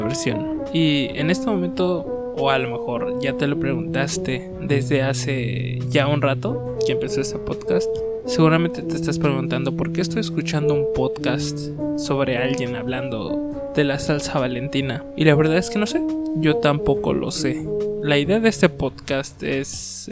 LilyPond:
\new Staff \with { instrumentName = "tuba" } { \time 4/4 \tempo 4 = 102 e'8 dis'8 cis'4 c'4 cis'8 b8 | ais4 b4 e4 fis4 | b,2. b8 a8 | gis4 a4 b4 e4~ |
e2 a4 d4 | d'8 cis'8 b4 cis'8 d'8 cis'4~ | cis'2 ais4 dis'4 | ais8 gis8 fis8 dis8 gis4 cis4 | }